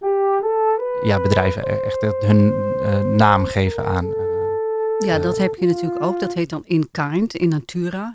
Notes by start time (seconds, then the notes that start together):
0.01 G4
0.41 A4
0.77 B4
1.60 C5
3.62 A#4
4.00 A4
5.57 F4